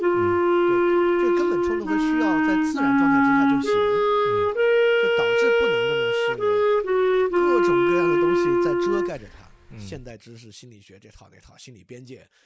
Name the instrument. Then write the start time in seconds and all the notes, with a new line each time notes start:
clarinet
0.00 F4
1.83 D#4
2.73 C#4
3.63 G#4
4.55 A#4
6.37 G#4
6.83 F#4
7.30 F4